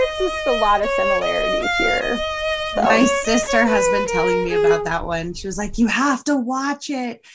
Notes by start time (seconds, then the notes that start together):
0.00 D#5
0.83 C#5
1.21 D#5
1.62 F5
2.01 D#5
2.83 C#5
3.24 D#5
3.46 C#5
3.65 B4
4.06 A#4
4.49 G#4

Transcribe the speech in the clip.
just a lot of similarities here So. My sister has been telling me about that one. She was like, You have to watch it.